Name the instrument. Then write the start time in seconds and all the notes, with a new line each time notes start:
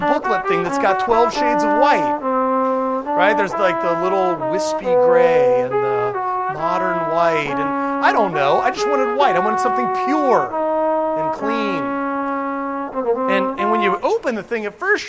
trombone
0.00 D4
0.23 F#4
0.44 G4
0.67 C#4
0.87 F#4
1.11 E4
1.34 D4
2.20 C4
3.04 D4
3.52 E4
4.38 D#4
4.82 B3
5.70 G#4
6.14 F#4
6.58 E4
7.47 C#4
8.32 F#4
8.77 G#4
9.19 F#4
10.50 D#4
11.38 C#4
12.92 C4
13.03 A#3
13.13 C4
13.57 F4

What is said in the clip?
booklet thing that's got 12 shades of white, right? There's like the little wispy gray and the modern white. And I don't know. I just wanted white. I wanted something pure and clean. And, and when you open the thing, at first